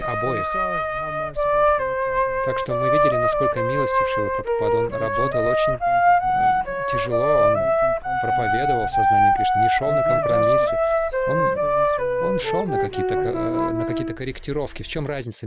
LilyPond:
\new Staff \with { instrumentName = "flute" } { \time 4/4 \tempo 4 = 135 dis''2. d''4 | c''2 d''4 dis''8 d''8 | c''2 ais'4 cis''4 | dis''4 f''4 fis''4 cis''4 |
d''4 e''4 fis''2 | g''4 fis''4 e''4 d''4 | e''4 c''4 d''4 b'4 | a'8 g'8 fis'4 e'2 | }